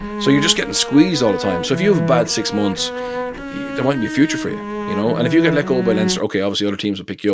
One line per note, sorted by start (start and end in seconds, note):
0.00 0.56 G#3
0.56 1.12 A#3
1.12 1.68 B3
1.70 2.26 E3
2.26 2.76 A#3
2.76 3.32 B3
3.37 3.91 C#4
3.91 4.47 D#4
4.49 5.05 G#3
5.05 5.62 E3
5.62 6.18 F#3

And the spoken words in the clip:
So you're just getting squeezed all the time. So if you have a bad six months, there might be a future for you, you know. And if you get let go by Leinster, okay, obviously other teams will pick you